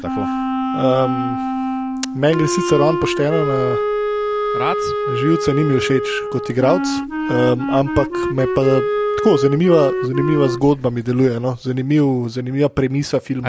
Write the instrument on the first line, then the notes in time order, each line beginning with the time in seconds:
clarinet
0.00 C4
2.29 F4
3.26 G#4
6.56 C#4
7.07 D#4
7.54 C#4
7.82 D#4
8.09 F4
8.35 F#4
8.59 G#4
9.59 F#4
10.09 F4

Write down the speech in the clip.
tako. Um, Meni gre sicer on pošteno na, Rac? živce, ni mi všeč kot igralec, um, ampak me pa tako zanimiva, zanimiva zgodba mi deluje. No? Zanimiv, zanimiva premisa filma.